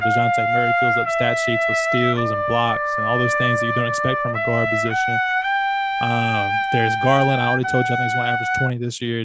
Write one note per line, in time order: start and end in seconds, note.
0.00 1.06 F5
1.06 2.15 E5
2.16 4.34 D5
4.34 4.88 E5
4.90 5.42 F#5
5.42 7.61 G5
7.63 8.70 F#5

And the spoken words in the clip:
Dejounte Murray fills up stat sheets with steals and blocks and all those things that you don't expect from a guard position. Um, there's Garland. I already told you I think he's going to average 20 this year.